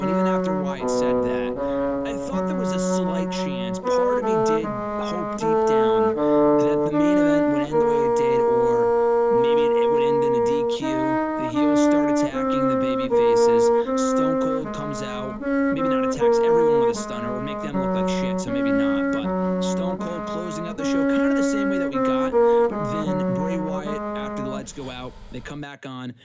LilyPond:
\new Staff \with { instrumentName = "bassoon" } { \time 4/4 \tempo 4 = 78 fis4 b,4 cis4 fis4~ | fis4 b8 a8 gis4 a4 | d4 d'4 ais2~ | ais2 dis'4 d'4 |
c'4 ais4 c'4 gis4 | cis'8 c'8 ais4 gis4 fis4 | cis'4 fis4 gis4 cis'4~ | cis'8 c'8 ais8 gis8 fis4 gis4 | }